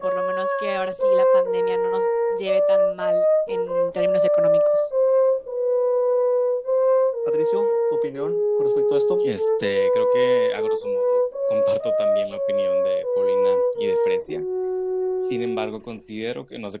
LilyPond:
\new Staff \with { instrumentName = "horn" } { \time 4/4 \tempo 4 = 122 cis''2 c''4 ais'4~ | ais'4 d''4 dis''4 ais'8 c''8 | d''2 c''4 b'4~ | b'4. c''4 ais'4.~ |
ais'8 gis'2~ gis'8 a'8 b'8~ | b'4. a'8 b'4 cis''4 | dis''4 cis''4. b'4. | ais'4 fis'2. | }